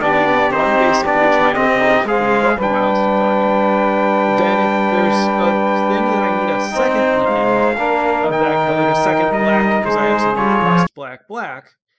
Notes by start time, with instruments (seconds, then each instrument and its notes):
0.00 cello B3, trombone D4, saxophone G4, trumpet D5
0.51 cello C4, trombone D#4, trumpet C5
1.04 cello B3, trombone D4, trumpet D5
1.54 trombone C4, cello C4, trumpet D#5
1.79 trombone D#4
2.04 cello G#3, trombone G#4, saxophone C5, trumpet F5
2.56 cello G3, trombone D4, saxophone B4, trumpet G5
6.71 cello C4, trombone D#4, saxophone C5
7.25 cello G#3, trumpet F5
7.76 cello A#3, trombone D4, saxophone A#4
8.28 cello D#3, trombone D#4, trumpet G5
9.29 cello G3, trumpet D#5
9.83 cello G#3, saxophone G#4, trumpet C5
10.35 cello G3, trombone F4, trumpet C#5
10.61 cello F3